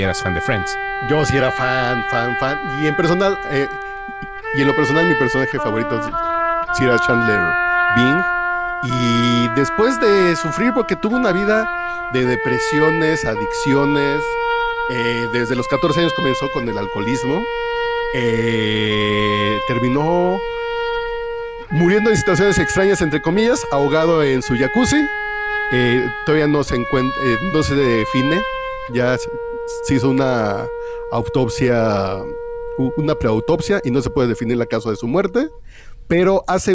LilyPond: \new Staff \with { instrumentName = "oboe" } { \time 4/4 \tempo 4 = 54 g'1 | a'4 d'8 e'8 f'2 | e'2 f'4 a'4 | ais'2 c''4 ais'4~ |
ais'4 c''4 ais'4. gis'8~ | gis'4 ais'4 gis'2 | cis''4 c''4 ais'2~ | ais'1 | }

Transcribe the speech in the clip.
eras fan de Friends. Yo sí era fan, fan, fan. Y en personal, eh, y- en lo personal, mi personaje favorito es- sí era Chandler Bing. Y después de sufrir, porque tuvo una vida de depresiones, adicciones, eh, desde los 14 años comenzó con el alcoholismo, eh, terminó muriendo en situaciones extrañas, entre comillas, ahogado en su jacuzzi. eh, todavía no se, eh, no se define ya se hizo una autopsia, una preautopsia y no se puede definir la causa de su muerte. Pero hace